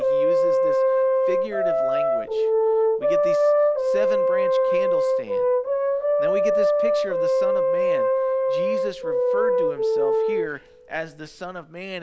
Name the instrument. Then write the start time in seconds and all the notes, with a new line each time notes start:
horn
0.00 C5
1.51 E5
2.27 A4
3.01 D5
3.75 C5
5.26 B4
5.64 C#5
6.00 D5
7.09 C5
9.01 B4
9.76 A4